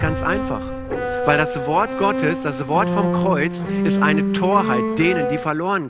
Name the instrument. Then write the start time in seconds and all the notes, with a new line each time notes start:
double bass
0.00 C4
0.93 B3
1.83 C4
2.73 F3
3.64 G3
4.55 A3
5.02 B3